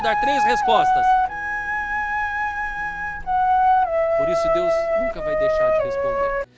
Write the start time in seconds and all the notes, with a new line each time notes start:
0.00 G#5
0.62 F#5
1.28 G#5
3.24 F#5
3.84 E5
5.15 D#5
5.79 C#5